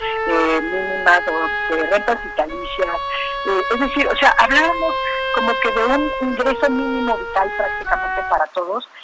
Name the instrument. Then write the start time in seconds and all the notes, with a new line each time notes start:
oboe
0.00 A4
0.48 G#4
2.48 C#5
4.44 C5
6.41 A#4
7.38 G#4
7.84 F#4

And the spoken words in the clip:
eh, mínimas o de rentas vitalicias, eh, es decir, o sea, hablábamos como que de un ingreso mínimo vital prácticamente para todos